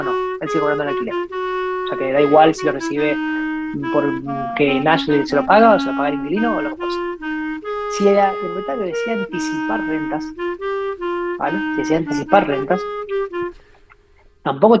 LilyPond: \new Staff \with { instrumentName = "clarinet" } { \time 4/4 \tempo 4 = 142 fis'4 gis'4 fis'8 f'8 fis'4~ | fis'4 gis'4 fis'8 e'8 dis'4~ | dis'4 e'4 ais4 c'8 cis'8 | dis'8 c'8 cis'2 dis'4 |
f'4 dis'4 gis'2~ | gis'4 ais'4 dis'2~ | dis'8 f'8 g'4 f'4 dis'4~ | dis'8 d'8 dis'8 g'8 gis'4 g'8 f'8 | }